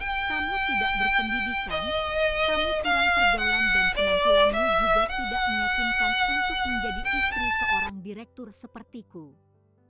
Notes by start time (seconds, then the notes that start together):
0.00 G5
1.69 D#5
2.84 F5
3.37 F#5
3.96 D5
4.53 E5
5.08 F#5
7.04 G5
7.31 A5